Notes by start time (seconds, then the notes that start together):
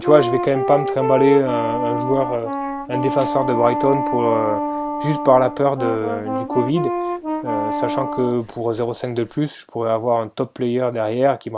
0.00 F4
0.49 G4
0.96 A4
1.41 D4
2.40 C#4
2.86 D4
5.73 C4
5.98 A#3
6.23 C4
6.47 D4
6.70 F4
7.20 D#4
7.42 D4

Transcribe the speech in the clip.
tu vois, je vais quand même pas me trimballer un, joueur, un défenseur de Brighton pour, juste par la peur de, du Covid. sachant que pour 0,5 de plus, je pourrais avoir un top player derrière qui me